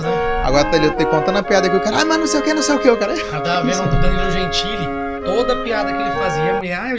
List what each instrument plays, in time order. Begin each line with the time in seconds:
0.00 bassoon A#3, clarinet A#4, oboe C#5, flute F#5
0.46 bassoon G#3, clarinet D#4, oboe C5, flute G#5
0.74 clarinet F4
0.91 bassoon D#3, clarinet F#4, oboe A#4, flute F#5
1.19 oboe C5
1.43 bassoon C#3, clarinet G#4, oboe C#5, flute F5
1.89 bassoon G#3, oboe C5, flute D#5
3.31 bassoon C#3, oboe C#5, flute F5
4.71 bassoon C#4
5.19 bassoon C4, flute D#5, oboe D#5
5.67 bassoon C#4, oboe C#5, flute F5
6.13 bassoon A#3, clarinet A#4, flute G5